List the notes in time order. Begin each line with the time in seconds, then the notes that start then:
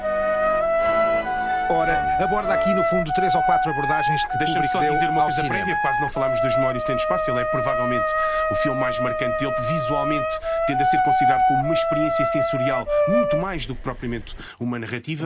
0.00 D#5
0.60 E5
1.23 F#5
2.42 E5
3.06 F#5
3.65 G#5
4.27 F#5
5.48 G#5
6.14 E5
6.72 D#5
10.41 E5
10.70 F#5
11.62 E5
12.85 D5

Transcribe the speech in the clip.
Ora, aborda aqui no fundo três ou quatro abordagens que Deixa-me só dizer uma coisa cinema. prévia, quase não falámos dos No Odisseia no Espaço. Ele é provavelmente o filme mais marcante dele, visualmente tende a ser considerado como uma experiência sensorial muito mais do que propriamente uma narrativa.